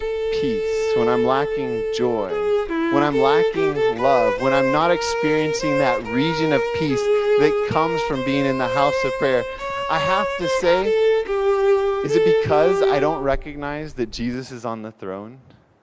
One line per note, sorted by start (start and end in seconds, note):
0.00 2.28 A4
2.28 2.69 G#4
2.69 3.10 E4
3.12 3.53 A4
3.55 3.75 G4
3.75 3.95 A4
3.98 4.38 B4
4.38 4.80 C5
4.81 5.59 A#4
5.59 6.01 C5
6.05 6.88 A#4
6.88 7.71 G#4
7.71 8.12 A#4
8.14 9.58 C5
9.58 10.41 C#5
10.41 10.62 C5
10.63 10.84 A#4
10.84 11.25 A4
11.27 12.08 G4
12.08 12.48 A4
12.48 13.31 G4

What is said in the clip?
peace, when I'm lacking joy, when I'm lacking love, when I'm not experiencing that region of peace that comes from being in the house of prayer, I have to say, is it because I don't recognize that Jesus is on the throne?